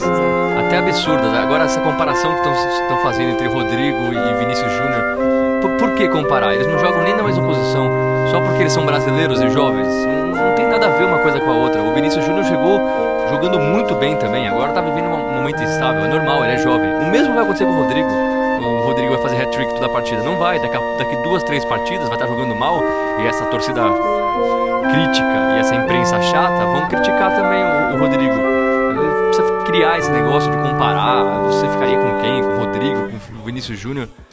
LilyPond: <<
  \new Staff \with { instrumentName = "trumpet" } { \time 4/4 \tempo 4 = 58 f''4 g''4 a''4 g''4 | f''4 e''4 d''4 c''4~ | c''4 dis''4 f''4 g''4~ | g''4 f''2 g''4~ |
g''4 a''4 ais''2~ | ais''2. c'''4 | g''4 a''4 g''8 f''8 e''4 | d''2 b'2 | }
  \new Staff \with { instrumentName = "horn" } { \time 4/4 gis'4 c''2. | d''4 c''4 b'4 g'4~ | g'2 ais'2 | c''2 ais'2~ |
ais'4 c''4 d''2~ | d''2 dis''4 d''8 c''8~ | c''2 d''4 c''4 | a'2 g'2 | }
  \new Staff \with { instrumentName = "trombone" } { \time 4/4 c'8 d'8 e'4 f'4 g'4~ | g'2~ g'8 f'8 dis'4~ | dis'2 d'4 dis'4~ | dis'2 d'4 dis'4~ |
dis'2 f'2~ | f'2 g'4 f'4 | e'4 f'4 d'4 e'8 g'8 | a'4 fis'4 d'2 | }
  \new Staff \with { instrumentName = "tuba" } { \time 4/4 f4 c'4 f'4 e'4 | b4 c'4 g4 c4~ | c4 c'4 ais4 dis'8 d'8 | c'8 ais8 gis4 ais4 dis4 |
dis'8 d'8 c'4 ais2~ | ais2 dis'4 e'16 gis16 ais8 | c'4 f4 b4 c'4 | fis4 d4 g2 | }
>>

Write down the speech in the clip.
Exato. Até absurdas. Agora, essa comparação que estão fazendo entre Rodrigo e Vinícius Júnior. Por, por, que comparar? Eles não jogam nem na mesma posição só porque eles são brasileiros e jovens. Não, não tem nada a ver uma coisa com a outra. O Vinícius Júnior chegou jogando muito bem também. Agora tá vivendo um momento instável. É normal, ele é jovem. O mesmo vai acontecer com o Rodrigo. O Rodrigo vai fazer hat-trick toda a partida. Não vai. Daqui, a, daqui duas, três partidas vai estar tá jogando mal e essa torcida crítica e essa imprensa chata vão criticar também o, o Rodrigo. Precisa criar esse negócio de comparar. Você ficaria com quem? Com o Rodrigo? Com o Vinícius Júnior?